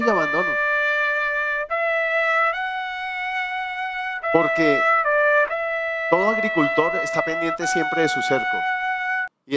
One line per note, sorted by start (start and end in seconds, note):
0.00 1.67 D5
1.69 2.52 E5
2.52 4.21 F#5
4.22 5.04 E5
5.04 5.46 D5
5.49 7.60 E5
7.61 9.28 F#5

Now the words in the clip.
y abandono. Porque todo agricultor está pendiente siempre de su cerco. Y